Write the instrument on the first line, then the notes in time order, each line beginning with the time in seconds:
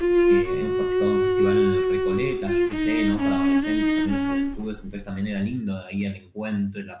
viola
0.00 F4
0.44 F#4
2.47 F4
2.72 D#4
3.17 C#4
3.63 D#4
4.08 C#4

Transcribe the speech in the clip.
Hemos participado en un festival en el Recoleta, yo qué sé, ¿no? Para adolescentes, también las juventudes, entonces también era lindo de ahí el encuentro y la